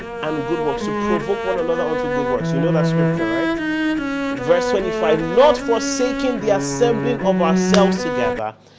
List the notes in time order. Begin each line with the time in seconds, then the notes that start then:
0.00 A#3
0.80 G#3
1.20 A#3
1.59 B3
2.39 E3
3.17 E4
3.57 D#4
3.97 C#4
4.37 B3
4.80 A3
5.19 B3
5.59 C#4
6.39 C#3
7.21 F#3
7.96 B3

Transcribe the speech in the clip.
and good works, to provoke one another unto good works. You know that scripture, right? Verse 25 Not forsaking the assembling of ourselves together,